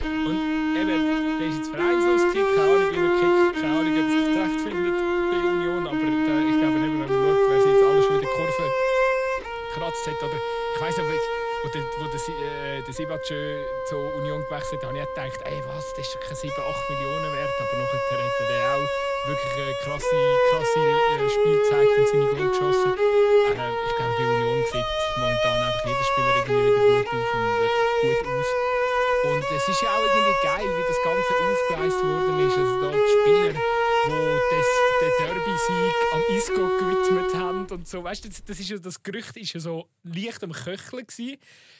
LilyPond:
\new Staff \with { instrumentName = "violin" } { \time 4/4 \tempo 4 = 51 dis'4. f'8 g'8 f'8 dis'4 | f'4 dis'4 g'4 c''4 | ais'2. c''4~ | c''2 cis''2~ |
cis''4 b'8 ais'8 gis'4 fis'8 gis'8 | ais'4 dis''4 cis''8 gis'8 ais'4 | b'4 cis''4 b'4 fis'4 | gis'8 ais'8 b'4 ais'4 fis'4 | }